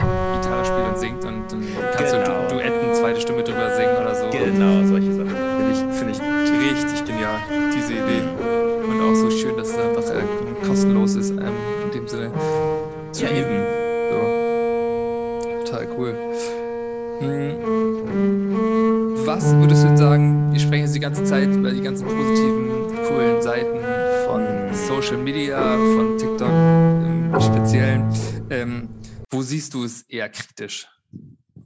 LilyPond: \new Staff \with { instrumentName = "double bass" } { \time 4/4 \tempo 4 = 68 fis2 b4 ais4 | b4 g4 c'4 d'4 | dis'8 d'8 c'8 ais8 a4 ais8 gis8 | g4 gis4 dis4 ais4~ |
ais1 | a8 g8 a4 d2 | g4 a4 ais4 b4 | gis4 a4 e4 a,4 | }